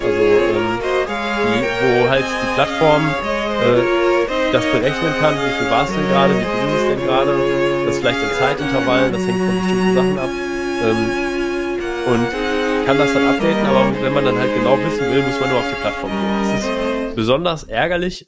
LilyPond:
<<
  \new Staff \with { instrumentName = "violin" } { \time 4/4 \tempo 4 = 112 cis''4. dis''8 f''4 g''4 | gis''4 f''4 dis''4 cis''4 | dis''4 fis''4 f''4 dis''4~ | dis''4 cis''2 f''4 |
fis''4 ais''2 gis''4~ | gis''2 fis''2 | f''4 dis''8 cis''8 c''2 | f''2 dis''2 | }
  \new Staff \with { instrumentName = "violin" } { \time 4/4 gis'4 ais'8 c''8 cis''2 | dis''4. cis''4 c''8 ais'4 | c''8 cis''8 dis''4. cis''4. | c''4 gis'2 cis''4~ |
cis''1~ | cis''2. gis'4~ | gis'4 ais'4 gis'2~ | gis'2 ais'4 c''4 | }
  \new Staff \with { instrumentName = "viola" } { \time 4/4 f'4. fis'8 gis'4 ais'4 | gis'2~ gis'8. fis'16 f'4 | dis'4 gis'2 ais'4 | gis'8 fis'8 f'2 gis'4 |
cis'4 fis'2 f'4~ | f'2. dis'4 | cis'4 ais4 dis'2 | cis'2. c'4 | }
  \new Staff \with { instrumentName = "cello" } { \time 4/4 cis'8 c'8 ais4 gis4 ais4 | c'4 cis'4 gis4 ais4 | c'8 ais8 c'4 cis'4 fis4 | gis4 cis2 cis'8 b8 |
ais8 gis8 fis2 cis'4~ | cis'2 ais4 c'4 | cis'4 g4 gis2 | cis'2 g4 a4 | }
>>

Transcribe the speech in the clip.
Also ähm, die, wo halt die Plattform äh, das berechnen kann, wie viel war es denn gerade, wie viel ist es denn gerade, das vielleicht in Zeitintervallen, das hängt von bestimmten Sachen ab. Ähm, und kann das dann updaten, aber wenn man dann halt genau wissen will, muss man nur auf die Plattform gehen. Das ist besonders ärgerlich.